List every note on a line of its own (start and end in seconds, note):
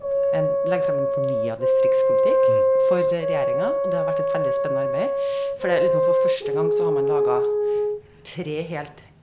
0.00 1.59 C#5
1.59 3.19 C5
3.19 5.59 C#5
5.59 6.39 C5
6.41 8.01 G#4